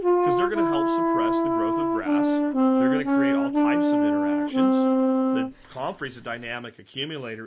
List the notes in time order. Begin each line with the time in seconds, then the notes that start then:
0.00 F4
0.50 E4
2.02 D4
2.52 C4
3.02 C#4
3.50 D4
4.50 C4